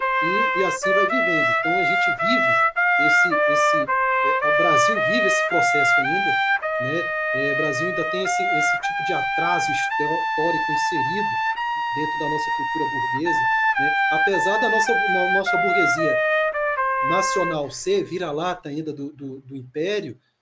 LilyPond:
\new Staff \with { instrumentName = "trumpet" } { \time 4/4 \tempo 4 = 109 c''4. d''8 e''4 f''4 | e''4 f''4 d''4 c''4 | d''4 dis''4 f''4 g''4 | dis''2. f''4 |
g''2 a''2~ | a''4 ais''2. | a''4 g''4 a''4 g''4 | f''4 dis''4 d''8 c''4. | }